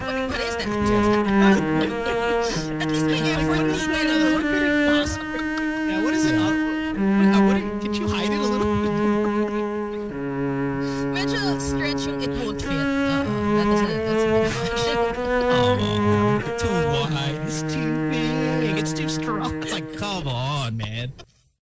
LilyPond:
\new Staff \with { instrumentName = "cello" } { \time 4/4 \tempo 4 = 95 c'8 ais8 gis4 g8 dis8 ais4 | dis2 dis'4 d'4 | dis'2. g4 | gis1 |
cis1 | cis'4 gis4 a4 ais4 | b4 gis4 ais4 dis4~ | dis1 | }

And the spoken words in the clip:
what, what is that? Yeah. At least may effort like what is the other? What could it possibly be? Yeah, what is it? Yeah. Uh, what, uh, what you, can't you hide it a little? Medyo stretch yung it won't fit. Uh-uh. That doesn't, that's a bit much. Come on, too wide. It's too big. It's too strong. It's like, come on, man.